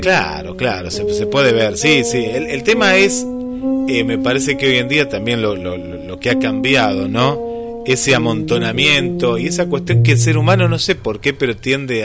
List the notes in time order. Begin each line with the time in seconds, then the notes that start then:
0.00 F#3
0.92 G#3
1.80 A#3
2.72 B3
3.60 C4
4.49 C#4
6.28 C4
7.17 A#3
8.08 D#3
8.49 F3
8.75 F#3
8.96 F3
9.89 A#2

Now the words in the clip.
Claro, claro, se, se puede ver, sí, sí. El, el tema es, eh, me parece que hoy en día también lo, lo, lo- lo que ha cambiado, ¿no? Ese amontonamiento y esa cuestión que el ser humano, no sé por qué, pero tiende